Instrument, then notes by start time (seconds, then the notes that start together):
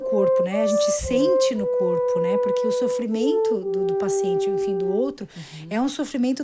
horn
0.00 C5
0.49 D5
1.03 C5
1.54 B4
3.10 A4
3.61 G4